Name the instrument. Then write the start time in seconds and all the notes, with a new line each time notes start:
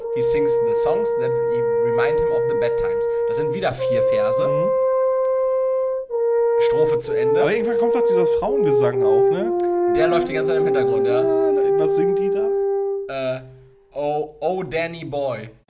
horn
0.00 A#4
3.78 C5
6.09 A#4
7.04 A4
7.52 A#4
8.44 G#4
8.91 G4
9.36 F4
10.30 G4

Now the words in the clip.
He sings the songs that re- remind him of the bad times. Das sind wieder vier Verse. Strophe zu Ende. Aber irgendwann kommt doch dieser Frauengesang auch, ne? Der läuft die ganze Zeit im Hintergrund, ja. Was singen die da? Äh, oh, oh, Danny Boy.